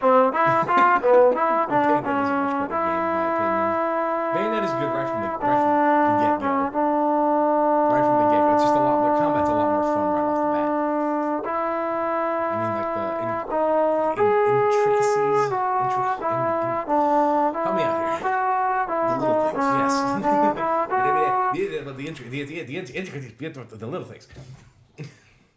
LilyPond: \new Staff \with { instrumentName = "trombone" } { \time 4/4 \tempo 4 = 89 c'8 e'8 f'8 b8 e'8 d'8 cis'4 | e'1 | d'4. cis'8 d'2~ | d'1~ |
d'4 e'2. | dis'4 gis'2 fis'4 | e'4 d'4 e'4 fis'4 | e'8 dis'8 cis'4 d'8 e'8 fis'4 | }